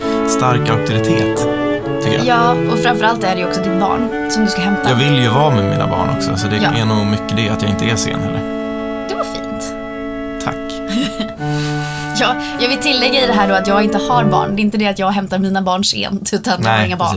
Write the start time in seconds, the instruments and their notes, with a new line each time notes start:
0.00 double bass A3, viola C#4, horn E4, clarinet A4
0.45 double bass D3, viola D4, horn F#4
0.69 horn G#4, clarinet B4
0.90 double bass A2, viola E4, horn A4, clarinet C#5
1.35 double bass B2, viola D4, clarinet D5
1.60 horn G#4
1.81 double bass C#3, viola E4, horn A4, clarinet C#5
2.04 double bass D3
2.25 double bass E3, horn G#4, clarinet B4
3.16 double bass A3, horn A4, clarinet E5
3.38 double bass B3, viola D4
3.63 double bass C#4, viola E4
3.86 double bass A3, viola C#4
4.09 double bass D4, viola D4, clarinet F#5
4.73 double bass C#4
5.00 double bass B3, horn B4
5.26 double bass A3
5.45 double bass G3, clarinet E5
5.89 double bass A3, viola C#4, horn A4
6.13 double bass G3
6.35 double bass F#3, viola D4, clarinet F#5
6.58 double bass D3
6.80 double bass A3, viola C#4, clarinet E5
11.38 double bass D3, viola D4, clarinet F#5
12.27 double bass D4
12.50 double bass C#4
12.71 double bass B3, horn B4
12.95 double bass A3
13.18 double bass G3, clarinet E5
13.62 double bass A3, viola C#4, horn A4
13.85 clarinet D5
14.09 double bass D3, viola F#4